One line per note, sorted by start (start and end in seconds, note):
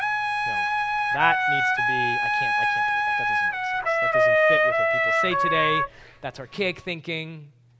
0.00 1.18 G#5
1.19 1.76 F#5
1.76 3.52 G#5
3.52 3.81 F#5
3.85 4.12 E5
4.12 4.71 D#5
4.71 5.30 E5
5.30 5.89 C#5